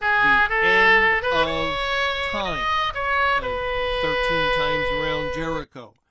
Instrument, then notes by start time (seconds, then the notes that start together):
oboe
0.01 G#4
0.49 A4
1.22 B4
1.46 C#5
2.44 D#5
2.94 C#5
3.41 B4